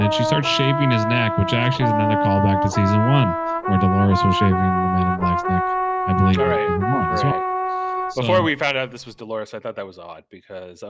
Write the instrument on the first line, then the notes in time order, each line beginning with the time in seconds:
trombone
0.00 D#4
0.43 E4
1.81 D4
2.73 E4
3.63 F#4
4.10 F4
4.51 F#4
5.21 F4
5.44 F#4
6.36 G#4
6.80 F#4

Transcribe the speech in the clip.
then she starts shaving his neck, which actually is another callback to season one, where Dolores was shaving the man in black's neck, I believe. All right. one as Right. well. Before So- we found out this was Dolores, I thought that was odd because I